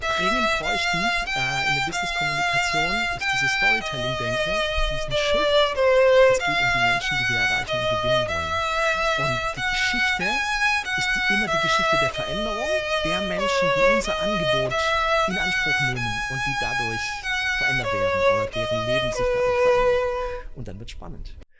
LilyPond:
\new Staff \with { instrumentName = "violin" } { \time 4/4 \tempo 4 = 94 e''4 f''4 g''4 f''4~ | f''4 g''4 dis''2 | d''4 c''4 f''4 fis''4 | dis''4 e''2 fis''4 |
gis''4 fis''4 e''4 dis''4~ | dis''4 cis''4 dis''4 e''4 | fis''4 gis''2 fis''4 | cis''4 dis''4 b'2 | }